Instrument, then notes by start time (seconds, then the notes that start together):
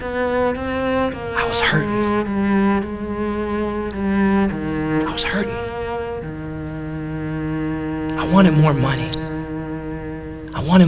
cello
0.00 B3
0.55 C4
1.12 A#3
1.70 G#3
2.25 G3
2.81 G#3
3.92 G3
4.51 D#3
5.09 A#3
6.22 D#3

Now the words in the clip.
I was hurting. I was hurting. I wanted more money. I wanted